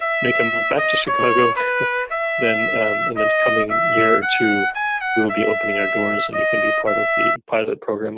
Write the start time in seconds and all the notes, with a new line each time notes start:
0.00 E5
0.77 D#5
1.06 C#5
1.55 B4
2.10 E5
3.15 D#5
3.69 E5
4.21 F#5
4.74 G#5
5.00 F#5
5.28 E5
6.32 D#5
6.86 E5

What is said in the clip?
make a move back to Chicago, then um, in the coming year or two, we will be opening our doors and you can be part of the pilot program